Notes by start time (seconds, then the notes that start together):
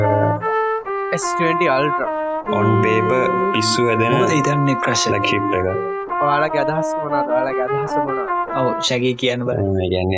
0.00 D4
0.41 A4
0.85 G4
1.22 F4
2.04 D#4
2.46 F4
5.67 G4
6.09 F4
6.48 D#4
7.08 D4
7.28 D#4
7.48 G4
7.67 G#4
7.89 D4
8.07 G4
8.27 F4
8.48 E4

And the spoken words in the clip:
S20 අල්ට්‍ර ඔන් පේප පිස්සු හැදෙන මොකද හිතන්නේ ක්‍රශ ලක්ෂිප් එක? ඔයාලගේ අදහස් මොනා දාලාගේ අදහස මොනා ඔව ශගේ කියන්න බ. ගැන්න